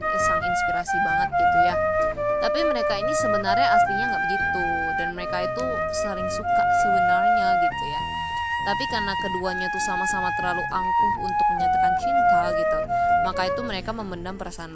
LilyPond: \new Staff \with { instrumentName = "flute" } { \time 4/4 \tempo 4 = 140 dis''4 f''4 g''4 f''4 | dis''4 d''2 dis''4 | f''4 g''2. | dis''2. f''4~ |
f''2 ais''2~ | ais''2 gis''2~ | gis''4 ais''4 gis''4 fis''4 | f''4 dis''4 f''4 cis''4 | }